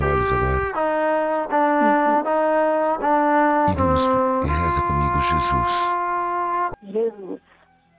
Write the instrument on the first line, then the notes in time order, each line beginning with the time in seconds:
trombone
0.00 G4
0.74 D#4
1.50 D4
2.24 D#4
3.01 D4
3.75 C4
4.47 F4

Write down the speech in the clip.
olhos agora sim, sim. E vamos e reza comigo, Jesus, Jesus,